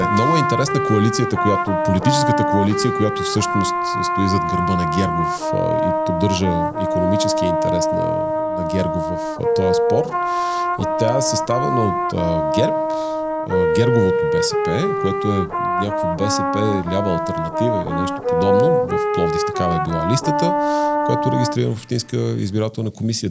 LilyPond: \new Staff \with { instrumentName = "trombone" } { \time 4/4 \tempo 4 = 89 f'4 g'4 f'8 dis'8 d'4 | g'4 f'2. | dis'4. d'8 dis'2~ | dis'2 ais4 f'4 |
dis'4 f'4 dis'2 | ais'4. gis'8 g'4 f'8 dis'8 | cis'4 e'4 dis'8 cis'8 b4 | gis'4 fis'8 e'8 d'2 | }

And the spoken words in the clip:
Много е интересна коалицията, която, политическата коалиция, която всъщност стои зад гърба на Гергов а, и поддържа економическия интерес на, на Гергов в спор. И тя е съставена от а, ГЕРБ, а, Герговото БСП, което е някакво БСП лява альтернатива или нещо подобно. В Пловдив такава е била листата, която регистрирана в Общинска избирателна комисия.